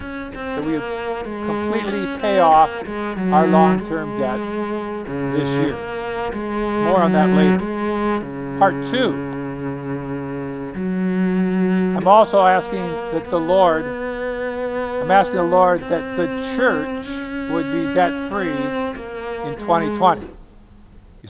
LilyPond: \new Staff \with { instrumentName = "cello" } { \time 4/4 \tempo 4 = 95 cis'8 c'8 ais4 gis4 cis'8 c'8 | ais8 gis8 fis4 gis2 | cis4 ais4 gis4 fis4 | gis4 cis2.~ |
cis4 fis2 ais4~ | ais4 b2.~ | b4 c'2 cis'4~ | cis'4 c'4 ais4 gis4 | }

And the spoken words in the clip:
That we completely pay off our long term debt this year. More on that later. Part two I'm also asking that the Lord, I'm asking the Lord that the church would be debt free in 2020. You